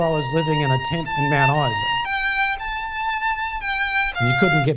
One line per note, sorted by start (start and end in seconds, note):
0.00 1.03 A#5
1.05 1.54 A5
1.54 2.04 A#5
2.04 2.56 G5
2.59 3.60 A5
3.60 4.12 G5
4.14 4.66 F5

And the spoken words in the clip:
I was living in a tent in Mount Isa. And you couldn't get